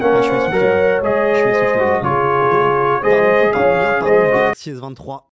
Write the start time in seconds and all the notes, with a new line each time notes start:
0.00 A#3 C#4 A#4 F#5
0.27 C5
0.51 F#3 A#4 C#5
1.01 G#3 G#4 D#5
1.51 C5
1.79 F#4
2.01 C#3 F4 G#4 C#5
3.01 G#3 G#4 C5 D#5
3.52 C#4 C#5 F5
4.02 G#3 C5 D#5
4.31 F#4